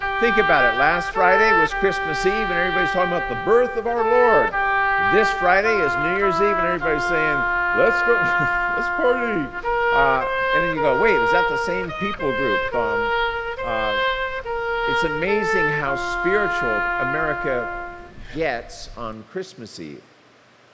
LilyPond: \new Staff \with { instrumentName = "oboe" } { \time 4/4 \tempo 4 = 106 g'2 a'4 g'4~ | g'2. a'4 | g'2 f'4 e'4 | f'1~ |
f'4 ais'4 c''4 ais'4~ | ais'4 dis''8 c''4 ais'4. | c''4. ais'4. a'4 | f'1 | }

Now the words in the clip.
Think about it. Last Friday was Christmas Eve, and everybody's talking about the birth of our Lord. This Friday is New Year's Eve, and everybody's saying, let's go, let's party. Uh, and then you go, wait, is that the same people group? Um, uh, it's amazing how spiritual America gets on Christmas Eve.